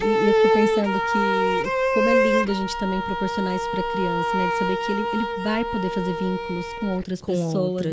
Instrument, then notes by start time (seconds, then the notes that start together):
violin
0.00 A4
0.84 A#4
1.64 C5
2.47 A#4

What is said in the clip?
E, e eu fico pensando que como é lindo a gente também proporcionar isso para criança, né? De saber que ele, ele vai poder fazer vínculos com outras Com pessoas, outras.